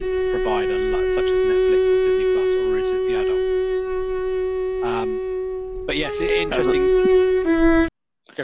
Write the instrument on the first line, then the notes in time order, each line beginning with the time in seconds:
viola
0.01 F#4
6.03 G#4
6.52 F#4
7.44 E4